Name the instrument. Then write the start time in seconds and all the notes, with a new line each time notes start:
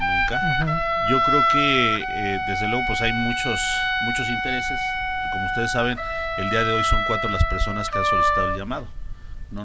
oboe
0.00 G5
0.31 F#5
0.67 E5
2.00 F#5
5.96 E5
7.91 D5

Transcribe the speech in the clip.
nunca. Yo creo que eh, desde luego pues hay muchos muchos intereses. Como ustedes saben, el día de hoy son cuatro las personas que han solicitado el llamado no